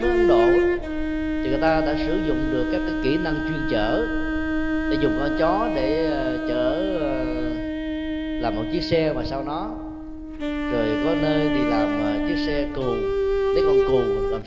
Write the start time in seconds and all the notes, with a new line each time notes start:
0.00 F4
0.81 D#4
10.39 D4
12.81 G4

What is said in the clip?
nước ấn độ, thì người ta đã sử dụng được các cái kỹ năng chuyên chở. Để dùng con chó để ờ, chở ờ, làm một chiếc xe và sau nó rồi có nơi thì làm à, chiếc xe cù lấy con cù làm